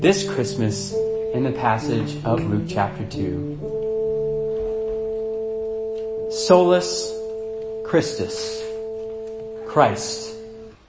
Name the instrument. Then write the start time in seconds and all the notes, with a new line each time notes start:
tuba
0.00 G3
0.90 A3
1.79 D3
2.25 E3
2.68 F#3
3.13 D3
3.61 A3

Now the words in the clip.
this Christmas in the passage of Luke chapter 2. Solus Christus. Christ